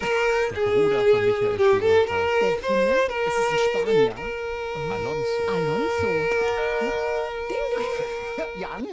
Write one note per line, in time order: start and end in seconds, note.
0.00 0.50 A#4
0.54 1.57 G#4
1.57 1.81 G4
1.81 2.06 A4
2.06 2.58 A#4
2.62 3.08 C5
3.08 3.85 A#4
3.85 4.11 A4
4.16 8.80 A#4